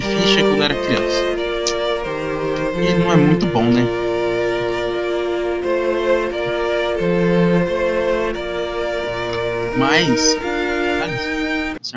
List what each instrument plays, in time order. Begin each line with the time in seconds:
0.00 cello G3, viola G4, violin A#4 D5
0.67 cello A3, viola F4, violin C5 D#5
1.34 cello A#3, violin A#4 D5
2.02 cello D#3, viola G4, violin C5
2.73 cello F3, viola F4, violin A4
3.40 cello A#2, violin A#4 D5
4.93 cello A#3
5.61 cello A3, violin C5
6.31 cello A#3, violin A#4 D5
6.94 cello F3, violin A4 C5
7.67 cello A3, violin C5
8.33 cello A#3, violin A#4 D5
9.05 cello A#2
9.71 cello D#4, viola D#4, violin A#4
10.41 cello D4, viola F4, violin F5
11.06 viola D#4, cello D#4, violin G5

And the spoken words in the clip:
ficha quando era criança. Que não é muito bom, né? Mas, esse